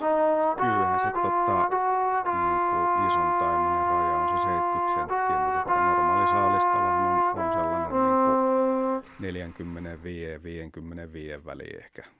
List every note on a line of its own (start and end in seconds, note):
0.00 0.57 D#4
0.58 1.14 F#4
1.14 1.71 F4
1.71 2.25 F#4
2.25 5.08 F4
5.09 5.66 F#4
5.68 7.36 F4
7.36 7.90 E4
7.90 9.03 C4